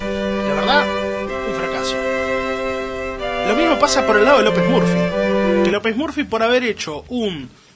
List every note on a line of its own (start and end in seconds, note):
0.00 1.27 G3
0.00 4.47 G4
0.00 1.26 B4
0.00 1.26 D5
1.26 3.18 C4
1.26 3.18 C5
1.26 3.20 E5
3.18 3.82 B3
3.18 3.82 D5
3.18 3.84 F5
3.82 4.46 C4
3.82 5.10 C5
3.82 4.45 E5
4.45 5.11 F3
4.45 5.10 A4
4.45 5.73 D5
5.10 5.73 G3
5.10 5.42 G4
5.10 5.73 B4
5.43 5.73 F4